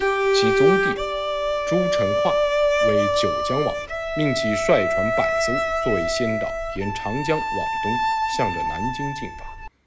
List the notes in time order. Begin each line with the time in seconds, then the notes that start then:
0.00 G4
0.96 D5
3.88 E5
6.79 A5